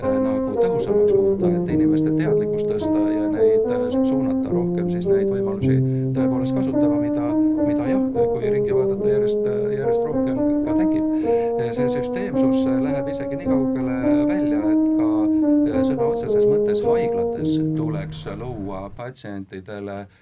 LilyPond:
\new Staff \with { instrumentName = "tuba" } { \time 4/4 \tempo 4 = 107 c'4 ais8 gis8 g8 f8 dis4 | gis4 dis'4 a8 b8 c'4 | f4 g4 c4 c'4 | d'4 dis'8 d'8 c'8 ais8 gis8 g8 |
gis4. ais8 c'8 d'8 dis'4 | ais4 b4 c'4 cis'4 | c'4 d'4 dis'4. d'8 | c'8 ais8 gis4 ais4 dis4 | }